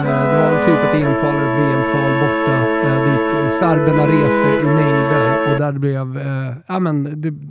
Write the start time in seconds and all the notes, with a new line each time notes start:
0.00 G#3 B3 B4 E5
0.51 D5
0.98 A3 E4 A4 C#5
3.67 B4
3.91 G#3 B4
4.60 A3 A4 C#5